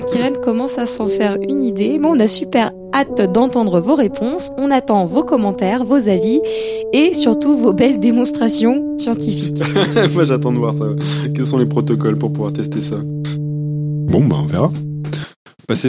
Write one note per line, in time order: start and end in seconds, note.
0.00 0.99 B3
1.01 2.02 G3
2.02 3.03 F#3
3.08 4.08 B3
4.08 5.08 C#4
5.08 6.10 B3
6.12 7.12 A3
7.12 9.12 D4
9.12 15.23 D3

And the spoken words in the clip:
qu'Irène commence à s'en faire une idée. Mais on a super hâte d'entendre vos réponses. On attend vos commentaires, vos avis et surtout vos belles démonstrations scientifiques. Moi, j'attends de voir ça. Quels sont les protocoles pour pouvoir tester ça? Bon, bah, on verra. Passer